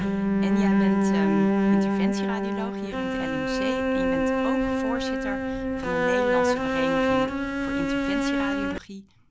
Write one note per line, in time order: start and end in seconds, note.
0.00 2.92 G3
2.92 5.83 C4
5.83 6.57 B3
6.57 7.28 C4
7.28 8.75 C#4